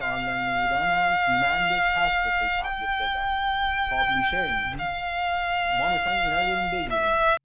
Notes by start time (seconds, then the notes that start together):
0.00 F5
2.63 G5
4.78 F5
6.90 E5